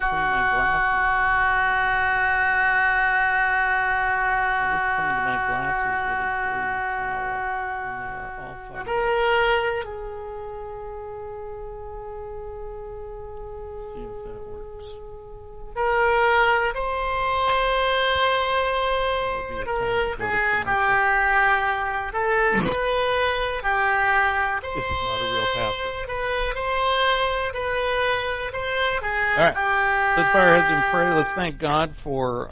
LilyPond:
\new Staff \with { instrumentName = "oboe" } { \time 4/4 \tempo 4 = 61 fis'1~ | fis'1~ | fis'4 ais'4 gis'2~ | gis'1 |
ais'4 c''2. | ais'8 gis'8 g'4. a'8 b'4 | g'4 c''4. b'8 c''4 | b'4 c''8 gis'8 g'2 | }